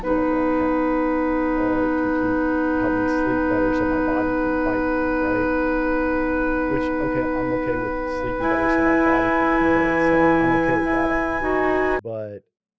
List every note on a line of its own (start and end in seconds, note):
0.00 8.40 B3
0.00 8.40 D#4
0.00 11.99 B4
0.00 8.39 F#5
8.39 9.60 E4
8.39 11.40 E4
8.39 11.99 G#5
9.60 10.80 E3
10.83 11.41 E4
11.40 11.99 D#4
11.40 11.99 F#4